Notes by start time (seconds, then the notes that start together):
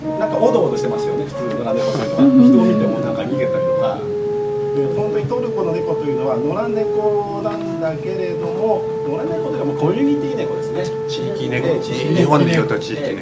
0.01 D#4
0.61 G#4
1.31 C#5
1.66 C5
1.96 C#5
3.29 C5
3.95 G#4
5.29 A4
6.57 G#4
7.25 E4
7.92 A4